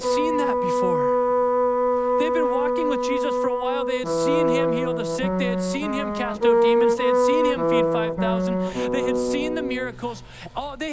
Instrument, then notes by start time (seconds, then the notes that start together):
bassoon
0.00 B3
4.02 E3
5.21 F#3
5.79 G#3
6.39 A#3
6.96 B3
7.55 E3
8.17 F#3
8.71 B2